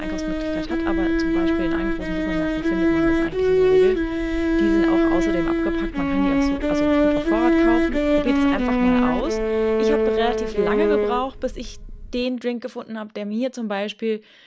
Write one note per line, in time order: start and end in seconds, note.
0.00 0.66 D#4
0.69 2.00 E4
2.00 2.62 D#4
2.62 3.28 E4
3.32 3.95 F#4
3.95 5.93 E4
5.93 6.59 C#4
6.61 7.24 D4
7.24 7.90 E4
7.92 8.24 D4
8.24 8.57 C#4
8.57 9.23 B3
9.25 10.54 A3
10.54 11.20 G#3